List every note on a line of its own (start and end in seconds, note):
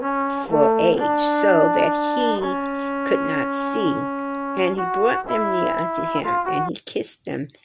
0.00 0.48 C#4
0.50 0.97 A3
0.98 2.40 D4
2.43 4.77 C#4
4.77 5.24 F#4
5.27 6.23 E4
6.23 6.45 F4
6.45 6.69 F#4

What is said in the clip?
for age, so that he could not see. And he brought them near unto him, and he kissed them